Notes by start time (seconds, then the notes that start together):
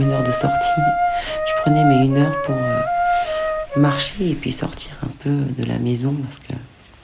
0.00 D#5
0.40 F5
1.26 D#5
1.63 F5
2.09 C#5
2.47 D#5
2.85 F5
3.25 D#5
3.69 C#5